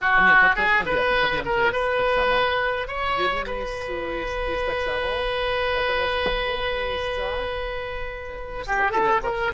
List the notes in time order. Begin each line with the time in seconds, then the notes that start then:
0.01 F#4
0.55 G#4
0.85 B4
1.45 A#4
1.72 B4
2.87 C#5
3.46 B4
8.66 G4
8.91 A4
9.23 A#4